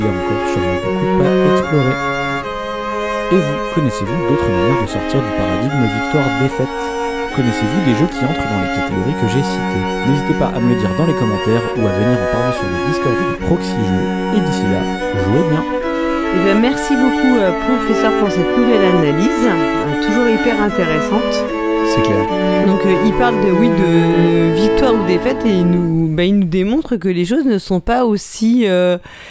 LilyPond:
<<
  \new Staff \with { instrumentName = "violin" } { \time 4/4 \tempo 4 = 74 cis''4. dis''8 f''4 dis''4~ | dis''4 cis''4 dis''4 f''4 | fis''2 f''4 fis''4~ | fis''4 ais''4. gis''4.~ |
gis''8 fis''2. e''8~ | e''8 fis''4 e''4 d''4 e''8~ | e''8 fis''4 e''8 d''8 cis''4 d''8 | cis''8 b'4 a'2~ a'8 | }
  \new Staff \with { instrumentName = "flute" } { \time 4/4 gis'4 ais'8 c''8 cis''4 c''4~ | c''4 ais'4 gis'2 | ais'4 gis'2 ais'4~ | ais'4 cis''4. dis''4 cis''8~ |
cis''8 ais'2 b'4. | a'2 g'8 fis'4 a'8~ | a'4. b'4 a'4.~ | a'4 gis'4 e'2 | }
  \new Staff \with { instrumentName = "viola" } { \time 4/4 f'4 fis'4 gis'2~ | gis'4 f'4 dis'4 cis'4~ | cis'4 dis'4 cis'2~ | cis'4 fis'2~ fis'8 f'8~ |
f'8 cis'2 d'4 e'8~ | e'8 d'4 cis'4 d'4 e'8~ | e'8 d'8 cis'8 b4 e'4 d'8 | fis'4 e'8. d'16 cis'2 | }
  \new Staff \with { instrumentName = "cello" } { \time 4/4 cis'4 fis4 cis4 gis4~ | gis4 ais4 c'4 cis'4 | ais4 c'4 cis'4 fis4~ | fis2 ais8 b4 cis'8~ |
cis'8 fis2 b4 cis'8~ | cis'8 d'4 a4 b4 cis'8~ | cis'8 d'4 gis4 a4 fis8 | d4 e4 a,2 | }
>>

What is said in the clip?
y a encore sûrement beaucoup à explorer. Et vous, connaissez-vous d'autres manières de sortir du paradigme victoire-défaite Connaissez-vous des jeux qui entrent dans les catégories que j'ai citées? N'hésitez pas à me le dire dans les commentaires ou à venir en parler sur le Discord de Proxy Jeux. Et d'ici là, jouez bien Eh bien, merci beaucoup, euh, professeur, pour cette nouvelle analyse, euh, toujours hyper intéressante. C'est clair. Donc, euh, il parle de, oui, de victoire ou défaite et il nous, bah, il nous démontre que les choses ne sont pas aussi euh,